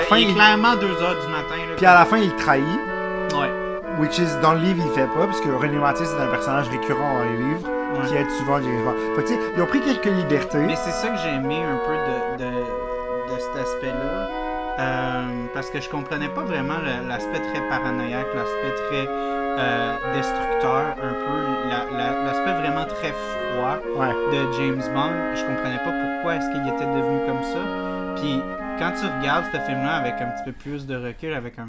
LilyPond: <<
  \new Staff \with { instrumentName = "flute" } { \time 4/4 \tempo 4 = 63 e''2 cis''4 d''4 | e''4 cis''4 d''4 cis''4 | b'4 cis''4 dis''4 e''4 | fis''4 dis''4. e''8 fis''4 |
cis''2 c''4 dis''4 | f''4 g''4 gis''4 f''4 | dis''4 cis''4 dis''4 f''4~ | f''4 dis''2 f''4 | }
  \new Staff \with { instrumentName = "oboe" } { \time 4/4 b'2 a'2 | b'4 a'4 b'4 a'4 | fis'8 gis'8 a'2 b'4 | cis''4 b'2.~ |
b'4 ais'4 gis'4 c''4 | cis''2 dis''4 cis''4 | c''4 ais'4 gis'2 | ais'2 gis'2 | }
  \new Staff \with { instrumentName = "clarinet" } { \time 4/4 gis'2 e'4 fis'4 | e'1 | d'4 e'4 fis'4 b4 | fis'1~ |
fis'2 dis'4 gis'4~ | gis'4 ais'4 gis'2~ | gis'8 fis'8 f'4 dis'4 cis'4~ | cis'2 c'4 gis4 | }
  \new Staff \with { instrumentName = "bassoon" } { \time 4/4 e2 a4 fis4 | gis4 a4 gis4 a4 | b4 a4 gis8 fis8 gis4 | ais4 b4. cis'8 dis'8 e'8 |
fis'4 fis4 gis2 | cis'4 c'8 ais8 c'4 cis'4 | gis4 ais4 c'4 cis'4 | ais4 fis4 gis4 cis4 | }
>>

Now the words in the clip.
fin, il est il- clairement 2h du matin. Là, Puis à la fin, il trahit. Ouais. Which is, dans le livre, il fait pas, parce que René Matisse est un personnage récurrent dans les livres, Ouais. qui aide souvent James Bond. Fait que tu sais, ils ont pris quelques libertés. Mais c'est ça que j'ai aimé un peu de, de, de cet aspect-là. Euh, parce que je comprenais pas vraiment l'aspect très paranoïaque, l'aspect très euh, destructeur, un peu, la- la- l'aspect vraiment très froid Ouais. de James Bond. Je comprenais pas pourquoi est-ce qu'il était devenu comme ça. Puis quand tu regardes ce film-là avec un petit peu plus de recul, avec un